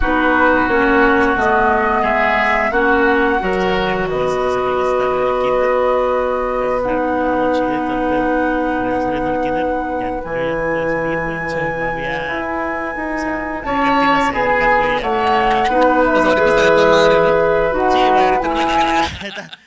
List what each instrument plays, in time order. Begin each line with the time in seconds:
0.00 bassoon B3, clarinet D#4, oboe F#4, flute B4
0.68 bassoon A#3, clarinet C#4, flute C#5
1.36 bassoon A3, clarinet B3, flute D#5
2.02 bassoon G#3, oboe G#4, flute E5
2.71 bassoon A#3, clarinet C#4, oboe F#4, flute F#5
3.39 bassoon F#3, clarinet F#4, oboe A#4
4.08 bassoon B3, oboe B4, flute D#5
6.82 clarinet D#4, flute F#5
10.20 bassoon E3, clarinet E4, flute G#5
12.27 bassoon E4
12.95 bassoon D#4
13.63 bassoon C#4, oboe C#5, flute A5
14.32 bassoon B3, oboe G#4, flute G#5
15.01 bassoon A3, oboe C#5, flute F#5
15.67 bassoon B3, clarinet D#4, oboe B4
16.04 flute E5
16.36 bassoon E3, clarinet G#4
17.71 bassoon D#4, clarinet F#4, flute F#5
18.39 clarinet E4, bassoon E4, flute G#5